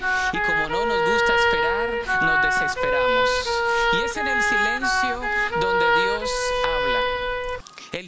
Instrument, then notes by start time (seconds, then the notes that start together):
oboe
0.00 F#4
0.33 G#4
0.68 A#4
2.06 F#4
2.76 B4
3.45 A#4
4.14 G#4
4.80 F#4
5.21 G#4
5.50 A#4
6.20 B4